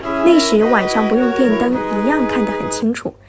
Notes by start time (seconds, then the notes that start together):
0.00 C#4 E4 G#4 E5
0.31 A#4
0.58 D#4 F#4 B4 D#5
0.87 E4
1.13 F#4 A#4 C#5
1.44 F#3 E4
1.70 G#3 D#4 G#4 B4